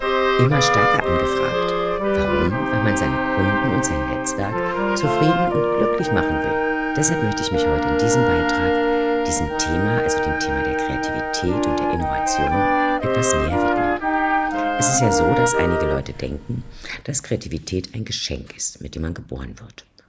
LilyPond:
<<
  \new Staff \with { instrumentName = "flute" } { \time 4/4 \tempo 4 = 120 dis''4 f''4 dis''8 d''4.~ | d''4 c''2.~ | c''2 f''4 d''4 | g''2. f''4~ |
f''2. g''4~ | g''2. gis''4 | g''2 dis''4 f''4 | g''4 f''2 dis''4 | }
  \new Staff \with { instrumentName = "oboe" } { \time 4/4 c''4 d''4 c''2 | b'4 g'2.~ | g'4 a'8 ais'8 c''4 ais'4~ | ais'1~ |
ais'1~ | ais'1~ | ais'8 c''8 d''4 c''4 ais'8 gis'8 | g'4 c''4 ais'2 | }
  \new Staff \with { instrumentName = "clarinet" } { \time 4/4 g'4 gis'4 g'4 gis'4 | g'8 f'8 dis'2.~ | dis'4 f'2. | dis'2. d'4~ |
d'2. dis'4~ | dis'2. f'4 | dis'4 d'4 g'4 f'4 | dis'4. d'16 c'16 d'4 g'4 | }
  \new Staff \with { instrumentName = "bassoon" } { \time 4/4 c'4 b4 c'4 f4 | g4 c2.~ | c4 f8 g8 a8 f8 ais4 | dis2. ais4~ |
ais2. dis4~ | dis2 dis'4 d'4 | dis'4 b4 c'4 d'4 | dis'4 gis4 ais4 dis4 | }
>>